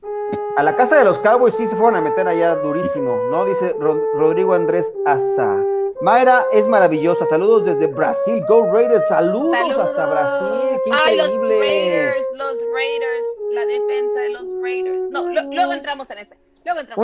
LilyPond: \new Staff \with { instrumentName = "horn" } { \time 4/4 \tempo 4 = 121 gis'2. a'4~ | a'4 cis''4 b'4. a'8~ | a'2 g'2 | c''2 ais'4 gis'4 |
cis''4 dis''2 cis''8 c''8 | cis''4 c''2.~ | c''4 ais'2 gis'4~ | gis'4 fis'4. f'8 cis'4 | }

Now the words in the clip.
A la casa de los Cowboys sí se fueron a meter allá durísimo, ¿no? Dice Rodrigo Andrés Asa. Mayra es maravillosa. Saludos desde Brasil. Go Raiders. Saludos, hasta Brasil. Qué increíble. los Raiders, los Raiders, la defensa de los Raiders. No, luego entramos en ese. Luego entramos